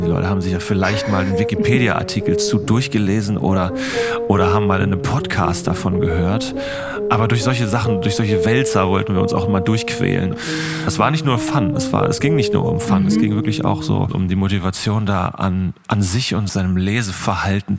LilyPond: \new Staff \with { instrumentName = "tuba" } { \time 4/4 \tempo 4 = 138 gis2 cis'8 c'8 ais8 gis8 | fis4 gis4 cis2 | cis'8 c'8 ais4 gis4 cis4 | fis8 f8 fis8 gis8 ais8 c'8 cis'4 |
gis4 cis'4 ais4 a4~ | a4 ais2. | dis2 dis'8 d'8 c'8 ais8 | gis4 ais4 dis2 | }